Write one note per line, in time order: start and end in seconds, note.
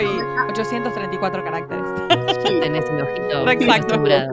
0.00 1.68 C#3
0.00 1.68 F4
0.00 1.68 G#4
0.00 1.69 C#5
1.68 2.09 F#3
1.68 2.10 C#4
1.68 2.93 F#4
1.68 2.11 A#4
2.09 2.51 B2
2.09 3.78 B3
2.09 4.19 D#5
2.52 2.73 B3
2.74 2.95 A#3
2.97 3.14 G#3
2.97 3.78 G#4
3.14 3.35 F#3
3.36 3.78 E3
3.78 4.19 F#3
3.78 4.19 F#4
3.78 4.19 A4